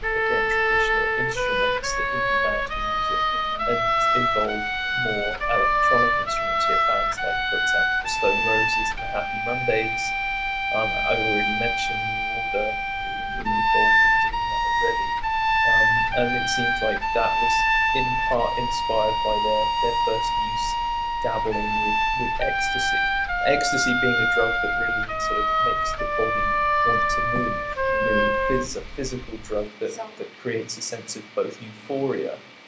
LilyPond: \new Staff \with { instrumentName = "oboe" } { \time 4/4 \tempo 4 = 67 a'4. b'8 cis''4 dis''4 | e''4 fis''4 d''4 e''4 | fis''4 a''4 g''2~ | g''2. a''4 |
ais''4 a''4 g''4 a''4~ | a''8 ais''2.~ ais''8 | a''4 g''4 f''2 | dis''4 d''2 c''4 | }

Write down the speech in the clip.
again traditional instruments that indie bands were using Mhm. and involve more electronic instruments. You have bands like, for example, the Stone Roses and the Happy Mondays. Um, I already mentioned New Order, who who were involved in doing that already. Um, and it seems like that was in part inspired by their, their first use dabbling with, with ecstasy. Ecstasy being a drug that really sort of makes the body want to move, really phys- a physical drug that, that creates a sense of both euphoria